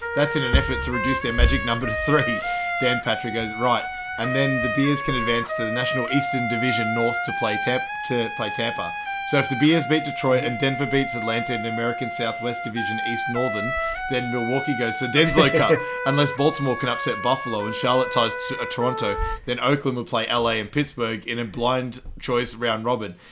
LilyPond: \new Staff \with { instrumentName = "trumpet" } { \time 4/4 \tempo 4 = 99 ais'4. c''8 cis''4 dis''4 | f''4 fis''2 dis''4 | cis''4 dis''4 f''2 | g''4 gis''2 g''4 |
f''1~ | f''4 g''4 e''4 fis''4~ | fis''4 e''4 b'4 cis''4~ | cis''4 b'2 a'4 | }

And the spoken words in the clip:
That's in an effort to reduce their magic number to three. Dan Patrick goes right, and then the Beers can advance to the National Eastern Division North to play Tampa. To play Tampa. So if the Bears beat Detroit and Denver beats Atlanta in the American Southwest Division East Northern, then Milwaukee goes to Denslow Cup. Unless Baltimore can upset Buffalo and Charlotte ties to uh, Toronto, then Oakland will play LA and Pittsburgh in a blind choice round robin.